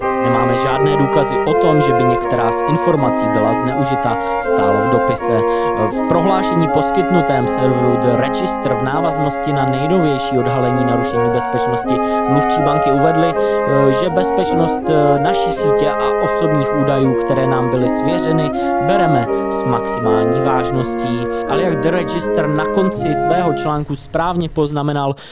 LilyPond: <<
  \new Staff \with { instrumentName = "flute" } { \time 4/4 \tempo 4 = 81 dis''2 f''4 cis''4 | dis''4 f''2 cis''4 | dis''4 f''4 dis''2 | f''2. fis''4 |
gis''8 fis''8 f''4 dis''4 fis''4 | f''4 dis''2 cis''4 | dis''4 f''4 dis''2 | cis''2 c''4 f''4 | }
  \new Staff \with { instrumentName = "flute" } { \time 4/4 c''4 ais'4 c''4 ais'4 | gis'4. ais'8 c''4 ais'4 | gis'1~ | gis'2 cis''2 |
dis''4. cis''8 c''4 ais'4 | gis'8 ais'8 c''2 ais'4 | gis'8 fis'8 f'4 ais'4 f'4~ | f'4 dis'2 f'4 | }
  \new Staff \with { instrumentName = "saxophone" } { \time 4/4 g'2 f'2 | dis'4 cis'4 c'4 f'4 | dis'4 cis'4 c'2 | cis'2 gis'4 ais'4 |
gis'2. cis'8 dis'8 | f'8 g'8 gis'2 f'4 | dis'4 cis'2 c'4 | ais2 gis2 | }
  \new Staff \with { instrumentName = "tuba" } { \time 4/4 c'4 g4 a4 ais4 | c'4 cis'4 a4 ais4 | c'4 cis'4 gis2 | cis'2~ cis'8 c'8 ais4 |
c'4 cis'4 gis4 ais8 c'8 | cis'4 gis2 ais4 | c'4 cis'4 g4 a4 | ais4 g4 gis4 cis4 | }
>>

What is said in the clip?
Nemáme žádné důkazy o tom, že by některá z informací byla zneužita, stálo v dopise. V prohlášení poskytnutém serveru The Register v návaznosti na nejnovější odhalení narušení bezpečnosti mluvčí banky uvedli, eh, že bezpečnost eh, naší sítě a osobních údajů, které nám byly svěřeny, bereme s maximální vážností. Ale jak The Register na konci svého článku správně poznamenal,